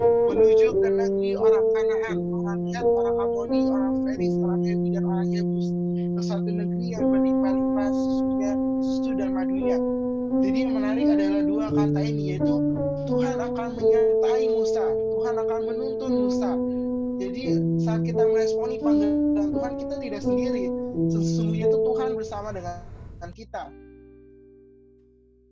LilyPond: \new Staff \with { instrumentName = "tuba" } { \time 4/4 \tempo 4 = 86 ais8 a8 g4 a4 f4 | ais4 c'4 f2~ | f2 c'2~ | c'4.~ c'16 b4 c'4 d'16~ |
d'8. d4 d'8 cis'8 b4 a16~ | a2. b4~ | b4 e4 a4 d'4 | cis'4 b4 e4 a4 | }